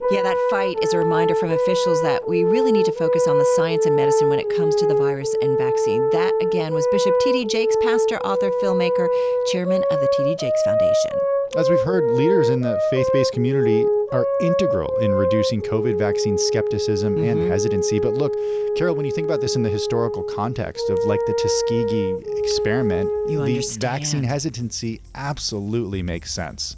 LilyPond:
\new Staff \with { instrumentName = "horn" } { \time 4/4 \tempo 4 = 81 b'4 a'4 b'4 a'4 | b'4 a'4 gis'4 a'4~ | a'4 b'4 a'4 b'4~ | b'4 cis''4 dis''4 cis''8 c''8 |
ais'4 dis''8 c''8 gis'4 cis''4 | c''4 gis'2.~ | gis'1 | ais'2 gis'2 | }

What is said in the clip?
Yeah, that fight is a reminder from officials that we really need to focus on the science and medicine when it comes to the virus and vaccine. That, again, was Bishop T.D. Jakes, pastor, author, filmmaker, chairman of the T.D. Jakes Foundation. As we've heard, leaders in the faith based community are integral in reducing COVID vaccine skepticism mm-hmm. and hesitancy. But look, Carol, when you think about this in the historical context of like the Tuskegee experiment, you the understand. vaccine hesitancy absolutely makes sense.